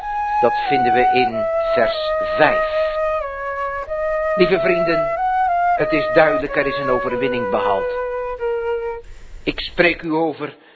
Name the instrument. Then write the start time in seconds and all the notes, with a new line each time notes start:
flute
0.00 G#5
0.65 F#5
1.31 E5
1.93 D#5
3.21 C#5
3.87 D#5
4.52 E5
5.16 F#5
5.48 F5
5.77 D#5
6.48 C#5
7.09 B4
8.38 A#4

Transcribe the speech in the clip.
dat vinden we in vers 5. Lieve vrienden, het is duidelijk, er is een overwinning behaald. Ik spreek u over